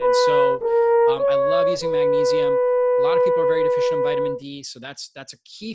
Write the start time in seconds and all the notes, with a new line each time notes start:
0.00 B4
0.61 A#4
1.17 C#5
1.81 B4